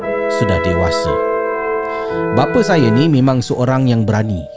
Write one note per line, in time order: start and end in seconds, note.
0.00 1.05 G#3
0.00 3.10 E4
0.00 1.58 B4
0.00 1.05 E5
1.06 2.09 A3
1.06 2.08 C5
1.61 2.59 A4
2.08 3.13 E3
2.08 3.11 B4
2.59 3.11 G#4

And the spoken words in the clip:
sudah dewasa. Bapa saya ni memang seorang yang berani.